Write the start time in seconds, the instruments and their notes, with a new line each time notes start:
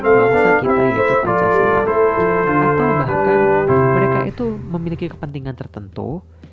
0.00 tuba A3, trombone C4, horn A4, trumpet F5
0.31 tuba B3, trombone D4
0.62 tuba C4, trombone E4, horn G4, trumpet E5
0.95 tuba A3, horn C5
1.22 tuba F3, trombone F4, horn A4, trumpet D5
1.52 tuba G3
1.85 tuba A3, trombone E4, trumpet C5
2.17 tuba F3
2.45 tuba D3, trombone F4
2.77 trombone E4
3.05 tuba G3, trombone D4, horn G4, trumpet B4
3.67 tuba C3, trombone E4, trumpet C5